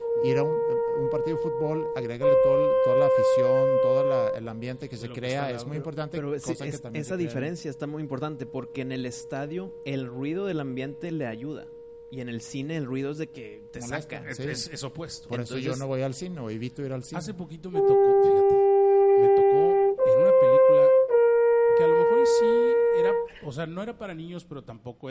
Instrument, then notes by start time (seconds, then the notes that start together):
horn
0.00 A#4
2.20 C5
4.41 A#4
17.73 G4
19.98 C5
21.09 A#4